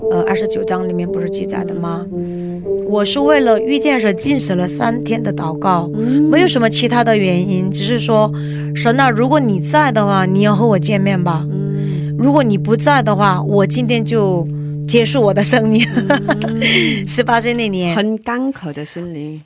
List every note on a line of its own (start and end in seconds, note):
0.00 1.05 A3
1.05 2.11 G3
2.11 2.63 F3
2.64 3.16 G3
3.18 4.23 A3
4.23 17.90 D3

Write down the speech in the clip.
呃，二十九章里面不是记载的吗？我是为了遇见神，进食了三天的祷告，嗯。没有什么其他的原因，只是说，神啊，如果你在的话，你要和我见面吧；嗯。如果你不在的话，我今天就结束我的生命。十八、岁那年，很干渴的心灵。